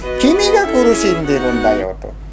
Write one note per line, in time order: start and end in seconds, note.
0.00 0.62 B3
0.00 0.63 F#4
0.00 0.61 B4
0.00 0.62 D#5
0.62 1.24 C#4
0.62 1.23 E4
0.62 0.91 A4
0.62 1.22 E5
0.91 1.21 G#4
1.22 1.83 B3
1.22 1.84 D#4
1.22 1.83 F#4
1.22 1.84 F#5